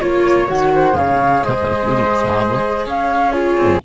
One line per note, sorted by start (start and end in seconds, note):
0.00 0.49 A#3
0.00 0.47 F4
0.00 0.48 C#5
0.00 0.72 C#5
0.47 0.95 D#3
0.47 0.93 F#4
0.47 0.96 F#5
0.74 0.97 C5
0.93 1.42 C#3
0.93 3.31 G#4
0.93 1.45 C#5
0.93 1.43 F5
1.43 2.85 G#3
1.43 2.85 C5
1.43 2.86 D#5
2.85 3.57 C#4
2.85 3.32 C#5
2.85 3.31 F5
3.31 3.79 F4
3.31 3.79 G#4
3.31 3.79 C#5
3.57 3.79 C4